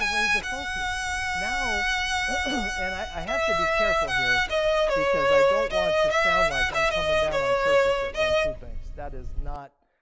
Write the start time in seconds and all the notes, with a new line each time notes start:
0.00 G#5
0.42 F#5
3.27 E5
4.07 F#5
4.49 D#5
4.89 C#5
5.70 D#5
6.10 E5
6.51 F#5
6.74 E5
6.90 D#5
7.31 C#5
8.14 D#5